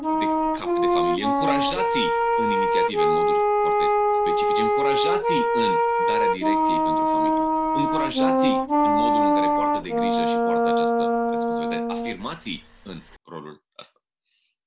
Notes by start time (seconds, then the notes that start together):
0.00 D#4
0.60 F4
1.17 C#4
1.75 A#4
2.91 G#4
5.21 A#4
6.37 D#4
8.11 C4
8.65 D4
9.85 A#3